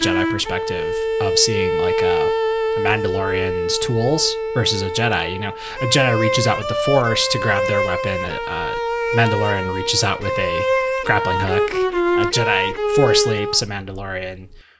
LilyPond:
\new Staff \with { instrumentName = "violin" } { \time 4/4 \tempo 4 = 141 e'4 a'2.~ | a'1~ | a'1~ | a'4. c''2 d''8~ |
d''8 c''2. ais'8~ | ais'1 | c''2 ais'4 gis'8 fis'8 | f'4 ais'4 gis'2 | }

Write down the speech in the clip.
Jedi perspective of seeing like a, a Mandalorian's tools versus a Jedi. You know, a Jedi reaches out with the Force to grab their weapon. A, a Mandalorian reaches out with a grappling hook. A Jedi Force leaps. A Mandalorian